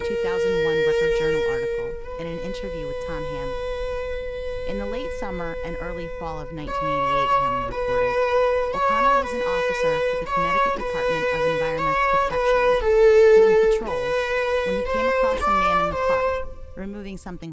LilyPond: \new Staff \with { instrumentName = "viola" } { \time 4/4 \tempo 4 = 117 ais'1 | b'1~ | b'1~ | b'4 cis''2 b'4~ |
b'4 cis''4 b'2 | cis''4 b'2 cis''4 | b'4 a'2 b'4~ | b'4 c''4 d''4 c''4 | }